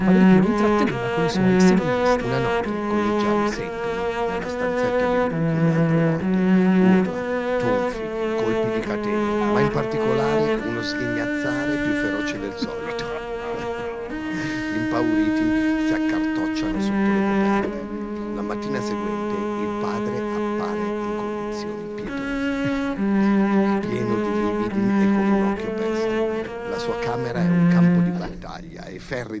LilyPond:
\new Staff \with { instrumentName = "cello" } { \time 4/4 \tempo 4 = 68 fis8 gis8 ais8 fis8 b8 ais8 gis4 | ais4 b4 e4 fis4 | b4 a4 gis4 a4 | d'2 ais2 |
dis'2. g4 | gis1~ | gis4 cis'4 g4 gis4 | g4 a4 ais4 f4 | }